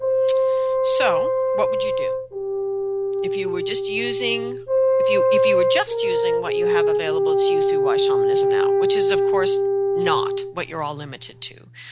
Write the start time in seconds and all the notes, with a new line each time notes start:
0.00 C5
2.31 G4
4.67 C5
5.87 A#4
6.44 G#4
7.03 G4